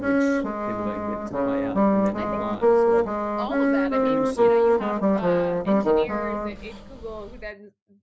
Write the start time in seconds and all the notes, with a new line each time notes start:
0.00 C#4
0.43 G#3
1.31 C#3
1.74 G3
2.13 G#3
2.60 A#3
3.04 G#3
3.48 C#4
3.90 C4
4.36 A#3
4.79 G#3
5.00 G3
5.21 F3
5.65 G3
5.83 D#3
6.08 G#3